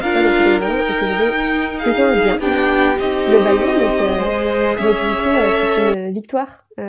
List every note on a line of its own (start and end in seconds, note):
0.00 0.61 D4
0.00 0.61 F4
0.00 1.80 A#4
0.00 0.59 F5
0.61 2.39 D#4
0.61 1.78 G5
1.78 2.40 G#4
1.78 2.37 F5
2.39 2.98 B3
2.39 2.96 D4
2.39 4.17 G4
2.39 2.99 G5
2.96 4.17 C4
2.96 4.15 D#4
2.96 4.76 D#5
4.17 4.77 G#3
4.17 5.34 G#4
4.17 4.77 C5
4.76 5.94 C#4
4.76 5.94 C#5
4.76 5.94 E5
5.34 5.93 A4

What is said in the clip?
suis pas en fauteuil roulant et que je vais plutôt bien globalement. Donc, donc du coup c'est une victoire